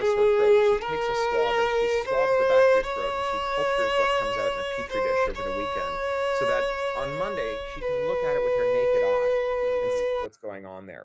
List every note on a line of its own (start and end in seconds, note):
0.00 0.81 G#4
0.81 2.04 A#4
2.05 2.83 C5
2.83 4.89 C#5
4.89 5.30 C5
5.35 7.80 C#5
7.80 10.26 B4